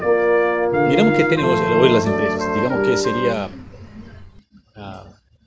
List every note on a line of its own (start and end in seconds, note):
0.00 0.70 A#3
0.00 1.38 A#3
0.00 1.70 F4
0.00 0.67 D5
0.71 1.05 D3
0.71 1.37 F5
1.05 1.39 D#3
1.37 2.04 F3
1.37 2.70 A3
1.37 2.04 C5
1.70 2.03 D#4
2.03 2.71 F#3
2.03 3.37 D4
2.03 2.39 D5
2.40 2.69 C5
2.69 3.37 G3
2.69 3.39 G3
2.69 3.03 A#4
3.04 3.37 C5